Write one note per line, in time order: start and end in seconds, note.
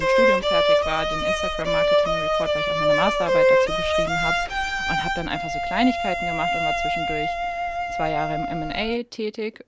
0.00 0.40 C5
0.42 0.82 D5
0.82 1.64 D#5
1.64 2.05 D5
2.05 2.45 D#5
2.45 3.26 D5
3.26 3.66 C5
3.66 4.07 D#5
4.07 4.48 F5
4.49 5.29 G5
5.29 8.96 F5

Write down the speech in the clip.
dem Studium fertig war, den Instagram Marketing Report, weil ich auch meine Masterarbeit dazu geschrieben habe und habe dann einfach so Kleinigkeiten gemacht und war zwischendurch zwei Jahre im M&A tätig.